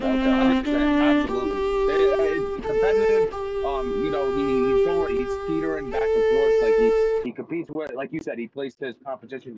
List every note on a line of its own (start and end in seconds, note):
0.00 0.64 C4
0.64 1.27 D4
1.27 2.59 G4
2.63 3.29 A4
3.31 5.91 G4
5.91 7.23 A4